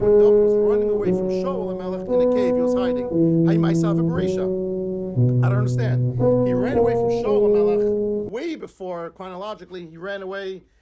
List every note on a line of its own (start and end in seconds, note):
0.00 1.01 G#3
1.04 2.07 F#3
2.07 3.10 B3
3.10 4.14 E3
4.14 5.15 F#3
5.15 6.18 B2
6.19 6.71 B3
6.73 7.23 A#3
7.23 8.27 G#3